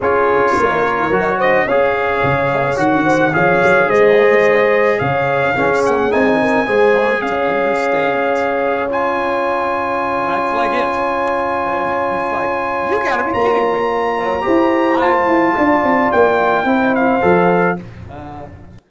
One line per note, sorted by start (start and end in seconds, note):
0.00 0.56 C#4
0.00 1.12 F4
0.00 0.53 G#4
0.00 1.39 C#5
0.56 1.09 A#3
0.56 1.37 A#4
1.09 1.65 F#3
1.09 1.67 F#4
1.37 1.65 C5
1.37 1.67 D#5
1.65 2.21 C#4
1.65 2.75 G#4
1.65 3.04 C#5
1.65 2.78 F5
2.23 2.77 C#3
2.75 3.33 D#3
2.75 3.31 F#4
2.75 3.34 F#5
3.04 3.32 C5
3.32 3.62 F3
3.32 5.54 G#4
3.32 3.88 C#5
3.32 3.89 F5
3.63 3.88 F#3
3.88 4.99 G#3
3.88 4.99 C5
3.88 4.98 D#5
4.98 5.56 C#3
4.98 5.55 C#5
4.98 5.82 F5
5.55 6.10 C#4
5.55 6.12 C#4
5.55 6.38 G#4
5.85 6.12 F#5
6.10 6.67 C4
6.10 6.66 D#4
6.10 7.21 G#5
6.41 6.66 A#4
6.66 7.21 G#3
6.66 8.88 G#4
6.66 7.22 C5
7.21 13.32 C#4
7.21 14.43 C#5
7.21 8.88 F5
8.89 14.41 F4
8.89 13.33 G#5
13.33 14.45 A#3
13.33 14.99 A#5
14.41 14.96 G4
14.41 15.54 C5
14.47 15.02 E4
14.98 16.65 F4
14.98 15.26 F4
14.98 16.11 A5
15.26 15.54 E4
15.57 15.83 D4
15.57 16.68 D5
15.83 16.10 C4
16.11 16.64 A#3
16.11 16.94 G5
16.64 17.20 C4
16.64 17.20 E4
16.64 17.79 C5
16.95 17.78 F5
17.21 17.78 F3
17.21 17.76 A4